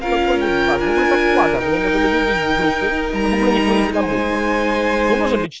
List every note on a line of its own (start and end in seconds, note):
0.00 0.79 C#4
0.00 1.58 F4
0.00 3.90 A#4
0.00 0.39 F5
0.40 0.79 G5
0.79 1.57 D4
0.79 1.58 G#5
1.57 3.12 D#4
1.57 5.46 D#4
1.57 3.14 G5
3.12 3.90 G3
3.12 3.92 A#5
3.91 5.46 G#3
3.91 5.46 C5
3.91 5.46 G#5